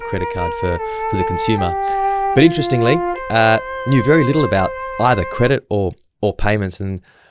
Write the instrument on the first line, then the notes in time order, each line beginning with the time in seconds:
flute
0.00 A#4
0.78 A4
1.57 G4
2.36 F4
3.14 C5